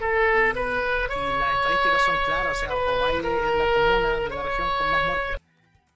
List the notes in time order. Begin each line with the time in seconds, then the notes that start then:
0.00 A4
0.55 B4
1.09 C#5
2.69 B4
3.23 A#4
4.30 C#5